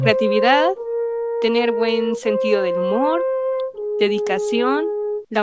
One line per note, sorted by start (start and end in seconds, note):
0.00 0.75 C5
0.76 2.22 A#4
2.22 3.72 C5
3.74 5.24 G#4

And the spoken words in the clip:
creatividad, tener buen sentido del humor, dedicación, la